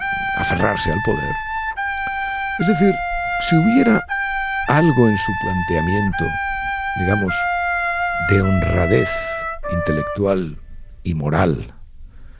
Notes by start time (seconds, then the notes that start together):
0.00 G5
0.58 A5
1.76 G5
2.59 F5
4.08 G5
4.66 A5
6.12 G5
7.27 F5
8.42 E5
9.63 D5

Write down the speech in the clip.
aferrarse al poder, es decir, si hubiera algo en su planteamiento, digamos, de honradez intelectual y moral